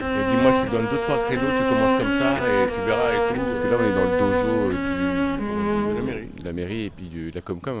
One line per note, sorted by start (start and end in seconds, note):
0.00 0.66 C4
0.66 1.34 A#3
1.35 2.02 C4
2.02 2.36 C#4
2.38 2.68 B3
2.68 3.35 A#3
3.36 4.71 B3
4.71 5.39 C#4
5.39 6.06 G#3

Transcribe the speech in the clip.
Il me dit, moi, je te donne deux, trois créneaux, tu commences comme ça et tu verras et tout. Parce que là, on est dans le dojo euh, du, du, comment, du, De la mairie. de la mairie et puis de la Comcom.